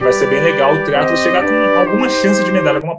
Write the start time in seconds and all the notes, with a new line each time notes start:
0.00 G3 G4 B4 D5
0.92 C4 C5 D#5
1.39 D4 B4 D5
1.86 D#4 C5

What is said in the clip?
vai ser bem legal o triatlo chegar com alguma chance de medalha, alguma